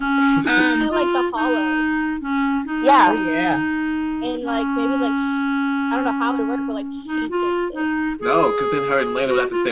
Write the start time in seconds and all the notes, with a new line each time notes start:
0.00 C#4
0.44 D#4
0.89 F4
1.33 D#4
2.21 C#4
2.65 D#4
4.41 C#4
7.05 D#4
7.28 F4
7.71 D#4
8.19 G#4
9.26 F#4
9.49 F4